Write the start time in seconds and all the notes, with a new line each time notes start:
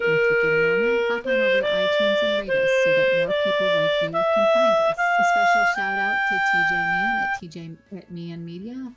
0.00 A#4
1.24 C5
1.61 D5
2.47 C5
3.27 D5
4.12 E5
4.96 F5
5.74 G5